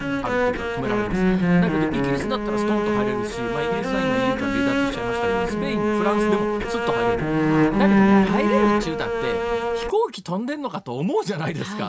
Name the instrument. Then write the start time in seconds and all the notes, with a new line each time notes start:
cello
0.00 C#4
0.26 B3
0.56 A#3
0.83 G#3
1.12 F#3
1.40 F3
1.66 D#3
1.92 C#3
2.22 G#3
3.30 A#3
3.83 C4
4.39 C#4
4.93 A#3
5.50 G#3
6.63 A#3
7.20 D#3
7.72 G3
8.28 G#3
8.81 A#3